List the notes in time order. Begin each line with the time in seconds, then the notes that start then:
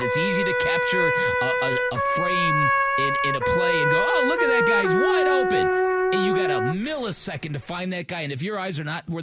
0.00 B4
1.95 C#5
3.40 B4
4.37 A#4
4.83 F#4